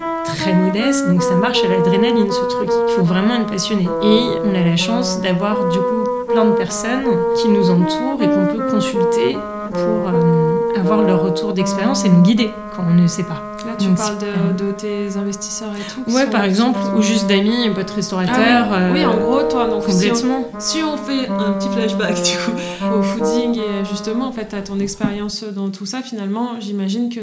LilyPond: \new Staff \with { instrumentName = "bassoon" } { \time 4/4 \tempo 4 = 79 e'8 dis'8 cis'8 b8 ais4 b8 ais8 | gis4 e4~ e16 fis4 b8.~ | b16 ais8 gis8 ais4 dis'8 d'8 c'8 ais16~ | ais16 gis8 f8 ais4 dis4 g8.~ |
g16 gis2.~ gis8.~ | gis2 g4 gis4 | gis,4 dis2 gis4 | g4 f4 g8 dis8 gis4 | }